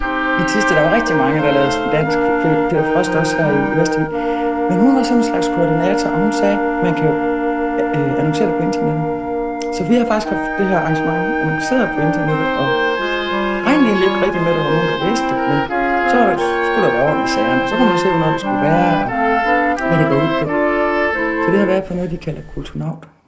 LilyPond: <<
  \new Staff \with { instrumentName = "flute" } { \time 4/4 \tempo 4 = 88 c''2 f''2 | g''2 f''2~ | f''1~ | f''2. g''4~ |
g''2. gis''4~ | gis''2 g''4 f''4 | g''2 a''4 g''4 | f''4 e''4 d''4 c''4 | }
  \new Staff \with { instrumentName = "oboe" } { \time 4/4 g'2 c''4 ais'4~ | ais'1~ | ais'1~ | ais'1~ |
ais'2 c''2 | cis''4 c''4. ais'8 gis'4 | cis''4 c''2~ c''8 b'8 | a'4 g'8 c''8 a'2 | }
  \new Staff \with { instrumentName = "clarinet" } { \time 4/4 dis'2. d'4 | dis'2 d'2~ | d'1~ | d'2. dis'4~ |
dis'2. f'4~ | f'2 e'4 f'4~ | f'4 e'4 f'8 e'8 d'4 | c'8 d'8 e'4 f'4 e'4 | }
  \new Staff \with { instrumentName = "bassoon" } { \time 4/4 c'4. ais8 a4 ais4 | dis8 f8 g8 dis8 ais2~ | ais1~ | ais2. dis'4 |
dis4 dis'8 d'8 c'8 ais8 gis8 g8 | f8 g8 gis8 ais8 c'4 cis'8 c'8 | ais4 c'4 f4 g4 | a8 b8 c'4 d'4 a4 | }
>>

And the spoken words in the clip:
i Tiste. Der var rigtig mange, der lavede spil dansk. Peter Frost også her i, i Vestervig. Men hun var sådan en slags koordinator, og hun sagde, man kan jo øh, annoncere det på internettet. Så vi har faktisk haft det her arrangement annonceret på internettet, og regnede egentlig ikke rigtig med, at der var nogen, der læste det, men så var der, skulle der være orden i sagerne. Så kunne man se, hvornår det skulle være, og hvad det går ud på. Så det har været på noget, de kalder kulturnaut,